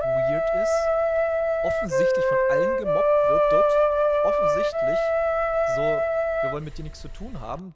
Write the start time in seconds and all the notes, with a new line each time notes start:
0.00 E5
1.89 C5
2.83 D5
4.70 E5